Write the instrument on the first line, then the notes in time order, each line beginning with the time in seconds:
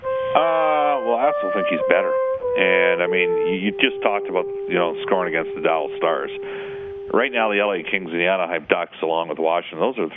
horn
0.02 C5
1.19 D5
1.79 C5
2.40 B4
3.03 A4
3.60 G4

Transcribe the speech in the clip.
Uh, well, I also think he's better. And I mean, you just talked about you know scoring against the Dallas Stars right now the LA Kings and the Anaheim Ducks, along with Washington, those are the